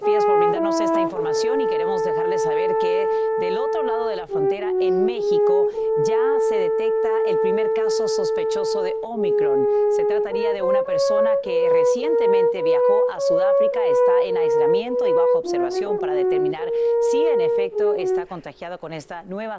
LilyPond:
\new Staff \with { instrumentName = "horn" } { \time 4/4 \tempo 4 = 105 gis'4 e'4 a'2~ | a'2.~ a'8 g'8 | fis'4 gis'4 a'2~ | a'1 |
gis'2 ais'8 c''8 cis''4 | b'4 ais'4 b'4 cis''4 | b'4 ais'4 b'4 f'8 fis'16 gis'16 | fis'4 ais'2 gis'8 fis'8 | }